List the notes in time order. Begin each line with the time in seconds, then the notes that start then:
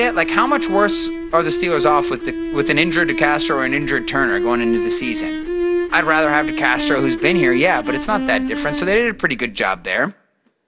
0.00 E4
1.32 F4
2.20 E4
4.13 F4
5.00 D#4
5.46 F4
5.90 D#4
6.75 D4
6.97 E4
7.19 F4
7.65 D#4
7.84 D4
8.09 C4
8.51 D4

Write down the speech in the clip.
it. Like how much worse are the Steelers off with the with an injured DeCastro or an injured Turner going into the season? I'd rather have DeCastro who's been here, yeah, but it's not that different. So they did a pretty good job there.